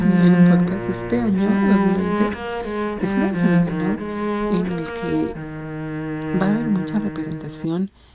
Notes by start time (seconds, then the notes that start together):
0.00 F3
0.65 A#2
1.37 G3
1.98 G#3
2.33 A#3
2.64 G#3
3.02 G3
3.33 F3
3.69 D#3
3.98 G#3
4.68 A#3
5.35 D#3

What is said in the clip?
en, un podcast. Este año, 2020, es un año femenino en el que va a haber mucha representación